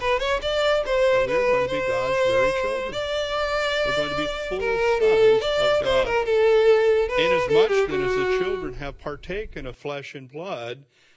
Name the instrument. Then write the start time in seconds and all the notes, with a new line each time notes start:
violin
0.00 B4
0.19 C#5
0.41 D5
0.86 C5
1.27 B4
1.67 C5
2.92 D5
4.59 A#4
5.00 A4
5.41 D5
5.84 C5
6.05 A#4
6.25 A4
7.08 B4
7.48 A4
7.68 G4
7.90 F#4